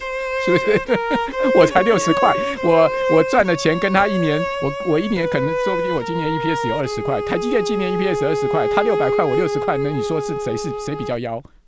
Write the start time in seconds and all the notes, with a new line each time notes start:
0.00 C5
0.86 A#4
1.32 C5
1.70 C#5
2.56 C5
3.44 C#5
5.15 B4
6.00 A#4
6.83 G#4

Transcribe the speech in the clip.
是不是？我才六十块我我赚的钱跟他一年，我我一年可能说不定我今年 EPS 有二十块，台积电今年 EPS 二十块，他六百块，我六十块，那你说是谁是谁比较妖？